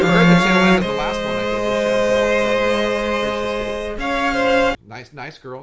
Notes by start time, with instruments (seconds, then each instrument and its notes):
0.00 cello F3, viola G#4, violin C#5 F5
0.41 cello F#3
0.80 cello G#3, violin C5 D#5
3.97 cello C#4, violin C#5 F5
4.33 violin C5